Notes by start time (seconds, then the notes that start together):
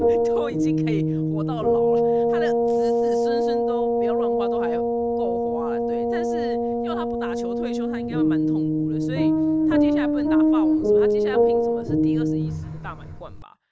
0.00 A#3
0.51 D#3
1.62 A#3
8.10 D#3
9.15 D#4
9.71 D4
10.24 D#4
10.82 G#3
11.32 A#3
11.88 D#3